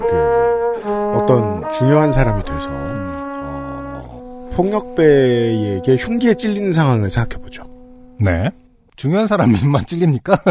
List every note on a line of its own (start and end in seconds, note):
0.00 0.80 A#3
0.81 1.61 G#3
1.61 2.43 D#4
2.43 4.04 C#4
4.04 8.90 B3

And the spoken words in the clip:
그 어떤 중요한 사람이 돼서 음. 어, 폭력배에게 흉기에 찔리는 상황을 생각해보죠. 네. 중요한 사람만 찔립니까?